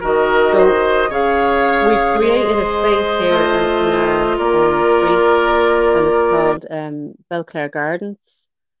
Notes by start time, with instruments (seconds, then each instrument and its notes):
0.00 bassoon D#3, clarinet F#4, oboe A#4, flute D#5
0.57 oboe C5
1.09 bassoon C#3, clarinet G#4, oboe C#5, flute F5
2.20 bassoon G#3, oboe C5, flute D#5
3.28 bassoon A3, clarinet F4
4.37 bassoon A#3, oboe A#4, flute D5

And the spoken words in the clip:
So we've created a space mm, here in in our um street, and it's called um Belclare Gardens.